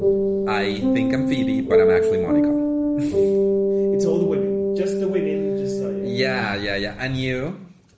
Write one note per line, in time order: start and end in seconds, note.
0.00 0.81 G3
0.81 1.64 C4
1.69 2.27 A3
2.27 3.10 D4
3.12 6.45 G3